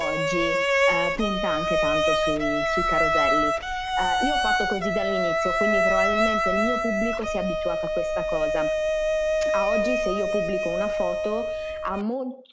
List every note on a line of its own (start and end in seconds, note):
0.00 1.17 C#5
1.19 2.39 D#5
2.39 3.59 E5
3.62 4.80 F#5
4.80 7.20 E5
7.22 12.01 D#5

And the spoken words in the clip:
oggi eh, punta anche tanto sui, sui caroselli. Eh, io ho fatto così dall'inizio, quindi probabilmente il mio pubblico si è abituato a questa cosa. A oggi se io pubblico una foto ha mol-